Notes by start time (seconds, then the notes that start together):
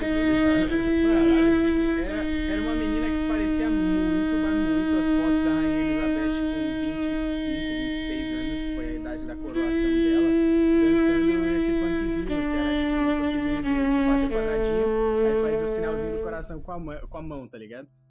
0.00 D#4
0.69 E4
2.07 D#4
9.54 E4
12.28 D4
13.63 C#4
14.30 A3